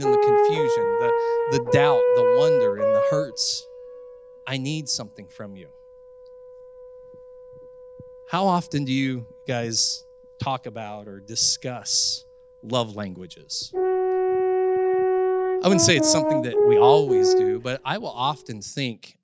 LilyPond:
\new Staff \with { instrumentName = "horn" } { \time 4/4 \tempo 4 = 109 gis'4 ais'2 b'4~ | b'4 cis''4 b'2~ | b'1~ | b'1~ |
b'1~ | b'1~ | b'4 fis'2.~ | fis'8 e'8 dis'4 gis'4 fis'4 | }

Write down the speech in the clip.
in the confusion, the, the doubt, the wonder, and the hurts, I need something from you. How often do you guys talk about or discuss love languages? I wouldn't say it's something that we always do, but I will often think,